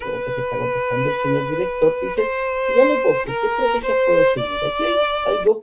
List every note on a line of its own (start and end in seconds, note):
0.00 2.17 B4
2.17 3.26 C5
3.27 3.81 A#4
3.82 4.36 C5
4.36 5.45 D5